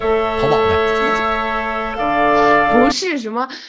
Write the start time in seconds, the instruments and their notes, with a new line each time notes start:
0.00 bassoon A3, clarinet A4, oboe C#5, flute E5
1.95 bassoon D3, oboe D5, flute F5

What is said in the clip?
淘宝的，不是什么